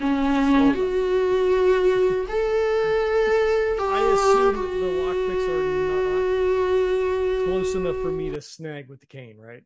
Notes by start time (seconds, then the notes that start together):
0.00 C#4
0.74 F#4
2.28 A4
3.78 G4
4.54 F#4